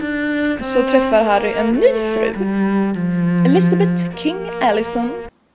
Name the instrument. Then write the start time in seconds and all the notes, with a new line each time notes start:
cello
0.00 D4
0.59 C4
1.15 A#3
1.74 A3
2.35 G3
2.94 F3
4.12 A#3